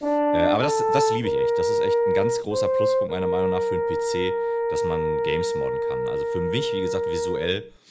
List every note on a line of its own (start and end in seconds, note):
0.01 0.59 D4
0.59 1.21 A4
1.23 2.47 A#4
2.50 3.09 C5
3.09 7.73 A#4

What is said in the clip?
Äh, aber das, das liebe ich echt. Das ist echt ein ganz großer Pluspunkt meiner Meinung nach für einen PC, dass man Games modden kann. Also für mich, wie gesagt, visuell.